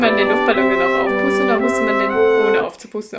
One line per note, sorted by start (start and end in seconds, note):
0.00 0.55 B3
0.00 0.26 E4
0.00 2.12 G4
0.00 0.53 D5
0.26 0.53 D4
0.53 1.07 C4
0.53 1.06 E5
1.06 1.60 G3
1.06 1.59 B3
1.06 1.59 D5
1.59 2.12 C4
1.59 2.65 C4
1.59 2.09 E5
2.09 2.65 A3
2.09 2.65 A4
2.09 2.62 F#5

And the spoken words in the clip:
man den Luftballon dann auch aufpusten oder musste man den ohne aufzupusten